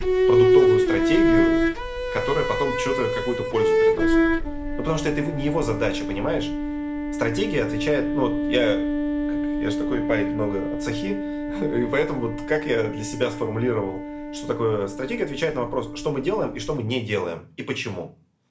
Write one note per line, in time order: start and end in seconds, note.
0.01 0.86 F#4
0.86 1.74 E4
1.76 3.52 B4
3.54 3.97 A4
3.97 4.41 E4
4.44 16.77 D4